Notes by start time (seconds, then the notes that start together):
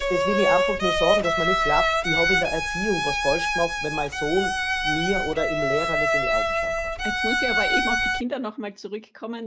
0.00 C#5
0.79 D#5
1.23 E5
2.03 F#5
2.44 G#5
4.12 F#5
5.36 E5
6.98 F#5